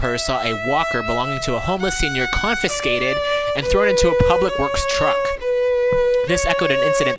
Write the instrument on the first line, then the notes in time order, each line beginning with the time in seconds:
violin
0.01 E5
1.79 F#5
2.68 D5
3.61 B4
4.48 C#5
5.40 B4
6.27 C#5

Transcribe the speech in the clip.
hers saw a walker belonging to a homeless senior confiscated and thrown into a public works truck. This echoed an incident